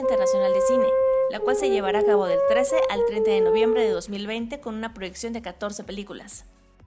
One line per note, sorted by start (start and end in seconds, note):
0.00 1.34 C5
1.38 1.59 G#4
1.59 1.82 G4
1.82 2.24 G#4
2.24 2.68 C#5
2.68 2.91 C5
2.95 3.13 A#4
3.13 4.02 A4